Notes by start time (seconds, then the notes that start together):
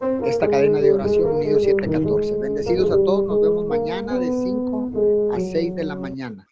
0.01 C4
0.21 A#3
0.41 G#3
0.80 G3
1.03 G#3
1.24 A#3
1.43 G#3
1.63 G3
1.85 D#3
2.04 G#3
2.66 A#3
2.78 G#3
2.90 G3
3.28 G#3
3.69 A#3
4.10 B3
4.94 G#3
5.34 F#3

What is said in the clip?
esta cadena de oración Unidos 714. Bendecidos a todos, nos vemos mañana de 5 a 6 de la mañana.